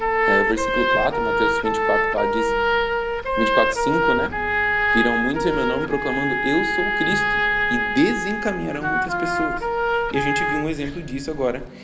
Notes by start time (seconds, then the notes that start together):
0.00 A4
0.56 C5
1.11 A#4
1.63 A4
2.16 A#4
3.24 C5
3.75 A#4
4.31 G#4
5.34 A#4
5.89 G#4
8.81 F#4
9.07 F4
9.60 A#4
10.13 G#4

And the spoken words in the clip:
é, o versículo 4, Mateus 24, 4 diz, 24, 5, né? Virão muitos em meu nome proclamando: Eu sou Cristo e desencaminharão muitas pessoas. E a gente viu um exemplo disso agora